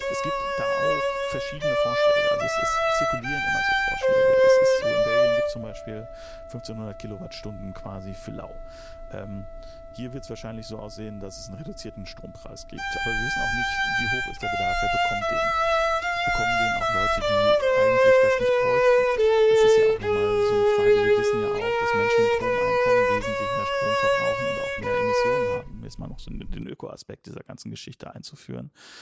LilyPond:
\new Staff \with { instrumentName = "violin" } { \time 4/4 \tempo 4 = 75 cis''2 d''4 e''4 | g''4 c''4 d''4 e''4~ | e''1~ | e''1 |
g''2 f''4 e''4 | f''4 e''8 d''8 c''4 b'4 | a'4 gis'2 ais'4 | b'4 cis''2 b'4 | }